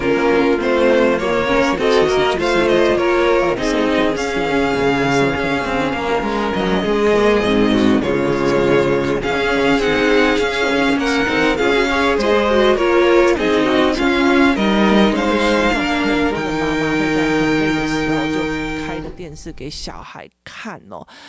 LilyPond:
<<
  \new Staff \with { instrumentName = "violin" } { \time 4/4 \tempo 4 = 101 ais'4 c''4 cis''4 dis''4 | f''8 dis''8 cis''4 dis''4 f''4~ | f''2. dis''4~ | dis''4. cis''2 f''8~ |
f''8 fis''4 f''4 fis''4 f''8~ | f''8 dis''4 cis''4 dis''4 f''8~ | f''8 dis''4 f''2 g''8~ | g''1 | }
  \new Staff \with { instrumentName = "violin" } { \time 4/4 f'2~ f'8 ais'8 a'8 ais'8 | c''4 ais'4 gis'2~ | gis'2 ais'4. gis'8~ | gis'4 fis'8 f'2 gis'8~ |
gis'2~ gis'8 ais'4 gis'8 | cis''8 c''4 ais'4 gis'8 fis'8 f'8~ | f'8 ais'4 c''4 ais'4.~ | ais'1 | }
  \new Staff \with { instrumentName = "viola" } { \time 4/4 cis'4 c'4 ais8 cis'8 fis'4 | f'2 dis'4 cis'4~ | cis'1 | ais8 c'4 gis2 cis'8~ |
cis'8 dis'4 cis'4. dis'8 f'16 fis'16 | gis'4 fis'8 f'4 dis'4 cis'8~ | cis'8 dis'2 d'4 dis'8~ | dis'1 | }
  \new Staff \with { instrumentName = "cello" } { \time 4/4 ais4 a4 ais4 c'8 ais8 | a4 ais4 c'4 cis'4 | cis4 cis'8 c'8 ais8 gis8 fis8 gis8~ | gis8 gis,4 cis2 cis'8~ |
cis'8 c'4 cis'4 ais8 c'8 cis'8~ | cis'8 gis4 ais4 c'4 cis'8~ | cis'8 g4 gis4 ais4 dis8~ | dis1 | }
>>